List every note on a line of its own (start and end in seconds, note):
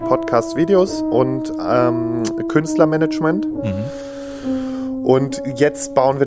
0.00 0.87 E4
0.89 1.76 D#4
1.76 2.64 E4
2.64 3.52 D#4
3.54 4.42 C#4
4.43 5.29 C4
5.29 6.17 C#4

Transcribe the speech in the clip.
Podcast-Videos und ähm, Künstlermanagement. Mhm. Und jetzt bauen wir